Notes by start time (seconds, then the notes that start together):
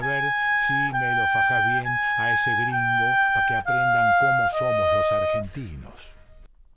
0.00 G#5
0.91 G5
1.83 G#5
2.71 G5
3.65 F5
4.51 D#5